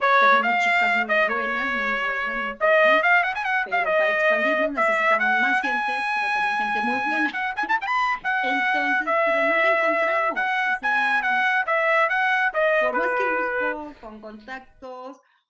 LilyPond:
\new Staff \with { instrumentName = "trumpet" } { \time 4/4 \tempo 4 = 139 cis''4 f''4. dis''8 cis''4~ | cis''2 dis''4 f''8 fis''16 gis''16 | fis''8 f''8 dis''2 e''4 | fis''4 gis''2.~ |
gis''4 fis''8 gis''16 a''16 g''16 b''8. fis''4~ | fis''4 e''2. | fis''4 gis''4 fis''4 e''4 | fis''4 dis''4 b'2 | }